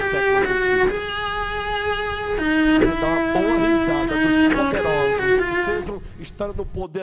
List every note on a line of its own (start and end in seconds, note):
0.00 0.43 G4
0.44 0.88 F#4
0.88 2.38 G#4
2.38 2.81 D#4
2.84 4.08 E4
4.08 4.51 D#4
4.53 4.75 C#4
4.77 5.19 G#4
5.19 5.38 F#4
5.38 5.82 F4